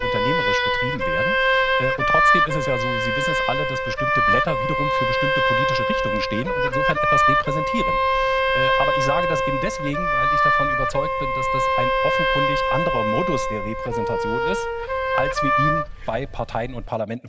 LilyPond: \new Staff \with { instrumentName = "oboe" } { \time 4/4 \tempo 4 = 121 b'2 c''2 | d''4 c''2. | d''4 c''2.~ | c''4 b'8 c''8 d''4 c''4~ |
c''1 | d''2 c''2~ | c''1 | ais'2 c''4 d''4 | }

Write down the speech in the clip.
unternehmerisch betrieben werden. Äh, und trotzdem ist es ja so, Sie wissen es alle, dass bestimmte Blätter wiederum für bestimmte politische Richtungen stehen und insofern etwas repräsentieren. Äh, aber ich sage das eben deswegen, weil ich davon überzeugt bin, dass das ein offenkundig anderer Modus der Repräsentation ist, als wir ihn bei Parteien und Parlamenten